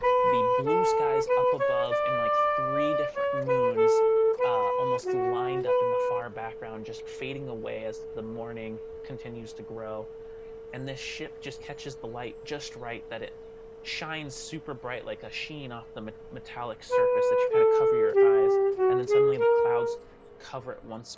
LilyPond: \new Staff \with { instrumentName = "saxophone" } { \time 4/4 \tempo 4 = 96 b'4 a'4 b'8 cis''8 d''4~ | d''4 cis''8 b'8 a'4 b'4 | fis'4 b'4 a'2~ | a'1~ |
a'1~ | a'1~ | a'2. b'4 | a'4 g'4 fis'8 gis'8 ais'4 | }